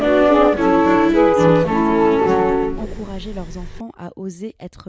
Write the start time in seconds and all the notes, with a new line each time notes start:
0.00 B3 D4 F#4 D5
0.28 G#4
0.56 C#4 E4 A4 C#5
0.85 D4
1.10 E4 G#4 B4
1.36 E3 D4
1.64 A3 C#4 E4 A4
2.20 F#3 F#4